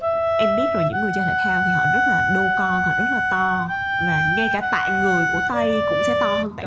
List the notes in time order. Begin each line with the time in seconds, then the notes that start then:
0.00 E5
0.91 F#5
3.67 G5
4.59 F#5
5.53 D5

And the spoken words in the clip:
em biết rồi những người chơi thể thao thì họ rất là đô con họ rất là to và ngay cả tạng người của tây cũng sẽ to hơn tạng